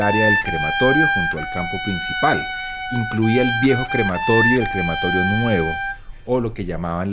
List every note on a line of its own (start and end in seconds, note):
0.00 0.44 A5
0.44 1.36 G5
1.36 3.20 F#5
3.21 3.67 G5
3.68 3.88 F#5
3.88 4.11 G5
4.13 4.59 A5
4.59 5.98 G5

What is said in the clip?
área del crematorio junto al campo principal. Incluía el viejo crematorio y el crematorio nuevo, o lo que llamaban